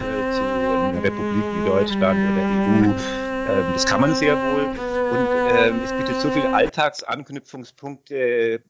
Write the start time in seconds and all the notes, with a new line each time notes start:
0.00 C4
0.94 G#3
1.89 G3
2.85 C4
4.76 B3
5.68 C4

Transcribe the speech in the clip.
äh, zu einer Republik wie Deutschland oder EU. Ähm, das kann man sehr wohl. Und ähm, es bietet so viele Alltagsanknüpfungspunkte,